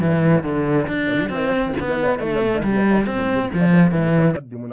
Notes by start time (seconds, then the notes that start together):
0.00 E3
0.43 D3
0.87 D4
1.29 C4
1.79 B3
2.18 A3
2.63 G3
3.06 C4
3.53 F3
3.91 E3